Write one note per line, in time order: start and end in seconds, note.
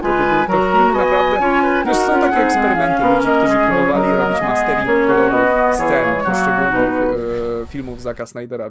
0.00 0.46 G#3
0.00 0.46 F4
0.00 0.48 B4
0.00 0.48 G#5
0.46 0.91 F#3
0.46 1.38 F#4
0.46 0.93 A#4
0.46 0.94 A#5
0.91 1.37 B3
0.91 1.39 D#5
0.91 1.84 G#5
1.39 1.85 C#4
1.39 1.85 F4
1.39 1.62 C#5
1.62 1.84 B4
1.84 2.09 D#4
1.84 2.11 F#4
1.84 2.30 A#4
1.84 2.74 F#5
2.10 2.33 C#4
2.10 2.32 F4
2.30 2.54 C4
2.30 2.54 D#4
2.30 2.99 G#4
2.54 2.76 G#3
2.54 2.77 C4
2.74 2.99 C#4
2.74 4.15 C#4
2.74 3.20 F5
3.01 3.23 B3
3.01 3.49 A#4
3.23 3.46 A#3
3.23 3.70 D#5
3.47 3.69 G#3
3.47 3.95 G#4
3.69 3.92 F3
3.69 3.92 C#5
3.92 4.39 F#3
3.92 4.40 A#4
3.92 4.84 D#5
4.15 4.27 B3
4.30 4.41 A#3
4.40 4.85 G#3
4.40 4.83 B3
4.40 5.07 G#4
4.83 5.31 A#3
4.83 5.52 C#4
4.83 5.30 C#5
5.07 5.77 F#4
5.30 5.77 B3
5.30 5.76 D#5
5.52 5.99 B3
5.77 6.24 E3
5.77 6.23 G#4
5.77 6.70 C#5
6.02 6.13 A#3
6.13 6.25 G#3
6.23 6.71 F#3
6.23 6.67 A#3
6.23 7.16 F#4
6.67 7.13 D#4
6.67 7.19 B4
6.74 7.20 B2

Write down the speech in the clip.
To by były, to filmy naprawdę, wiesz, są takie eksperymenty ludzi, którzy próbowali robić mastering kolorów scen poszczególnych e, filmów Zaka Snydera.